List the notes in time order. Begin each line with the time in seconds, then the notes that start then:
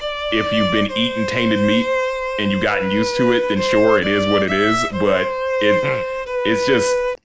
0.00 D5
0.88 C5
2.68 B4
3.56 C5
4.02 D5
4.47 E5
4.92 C5
6.26 B4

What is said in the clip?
if you've been eating tainted meat and you've gotten used to it, then sure, it is what it is. But it hmm. it's just